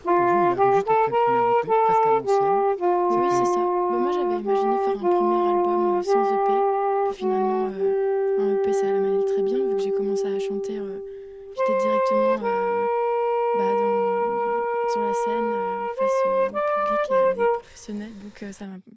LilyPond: \new Staff \with { instrumentName = "saxophone" } { \time 4/4 \tempo 4 = 109 f'4 g'8 a'8 ais'4 a'4 | g'4 f'2. | g'4 f'2 g'4~ | g'4 fis'4 g'2~ |
g'1~ | g'4 c''4. ais'4.~ | ais'1~ | ais'4 c''4 d''4 c''8 ais'8 | }